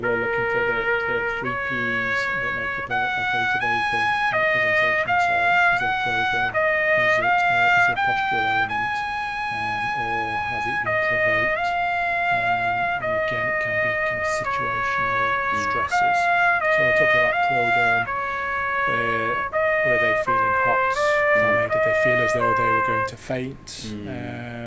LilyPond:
\new Staff \with { instrumentName = "trumpet" } { \time 4/4 \tempo 4 = 83 ais'2 cis''2 | fis''4 gis''4 dis''4 f''4 | fis''4 dis''4 f''4 g''4 | gis''2. dis''4 |
f''2 dis''2 | cis''2 f''4 dis''4 | f''4 cis''2 dis''4 | c''4 d''4 dis''4 c''4 | }